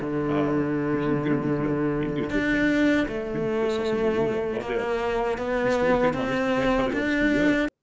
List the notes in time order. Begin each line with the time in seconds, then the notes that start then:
0.00 D3
2.29 D4
3.08 A3
4.60 A#3
5.37 B3
6.13 C4
6.92 D4